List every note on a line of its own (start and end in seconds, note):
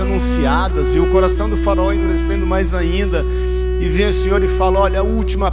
0.00 0.66 B3
0.69 1.35 F#4
1.35 2.71 E4
2.75 5.45 F#4